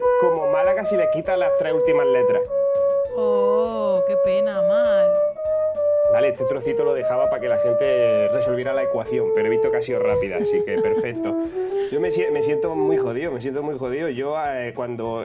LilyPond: \new Staff \with { instrumentName = "horn" } { \time 4/4 \tempo 4 = 146 b'4 cis''4 dis''4 cis''4 | b'2 cis''4. b'8~ | b'4 cis''2 d''4~ | d''4 dis''4 d''4. c''8 |
ais'4 dis''4 d''2~ | d''4 cis''4 a'2 | b'4 gis'4 a'4 e'4 | fis'8 g'8 a'2 g'4 | }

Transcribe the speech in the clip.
como Málaga si le quitan las tres últimas letras. Oh, qué pena, mal. Vale, este trocito lo dejaba para que la gente resolviera la ecuación, pero he visto que ha sido rápida, así que perfecto. Yo me, si- me siento muy jodido, me siento muy jodido. Yo eh, cuando...